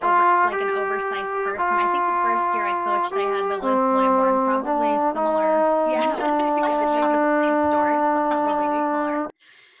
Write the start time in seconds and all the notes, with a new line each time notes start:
0.01 F4
0.51 G4
1.58 F4
3.11 G4
3.62 C4
4.64 D4
5.14 D#4
6.19 D4